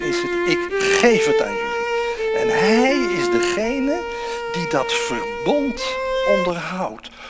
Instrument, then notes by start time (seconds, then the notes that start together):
violin
0.00 F4
0.69 G4
1.09 A4
1.44 A#4
2.17 A4
2.88 F4
3.61 A#4
5.77 C5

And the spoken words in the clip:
is het, ik geef het aan jullie. En hij is degene die dat verbond onderhoudt,